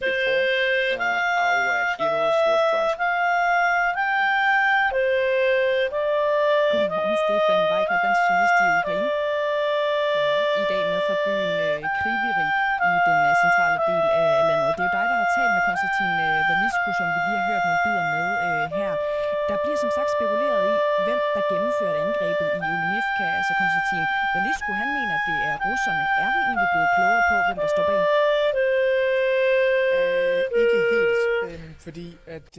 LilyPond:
\new Staff \with { instrumentName = "clarinet" } { \time 4/4 \tempo 4 = 61 c''4 f''4 e''4 f''4 | g''4 c''4 d''4 dis''4 | f''4 d''2. | g''4 f''4 e''4 f''4 |
g''4 f''2 d''4~ | d''2. g''4~ | g''4 gis''4 g''4 f''4 | d''4 c''2 ais'4 | }